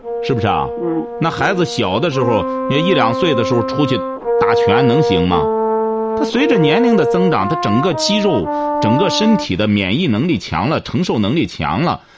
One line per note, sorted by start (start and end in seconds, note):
0.00 2.10 A#3
2.10 4.20 C4
4.22 5.27 A#3
5.27 6.32 A3
6.35 7.37 A#3
7.37 7.90 F4
7.91 8.43 D#4
8.43 9.48 D4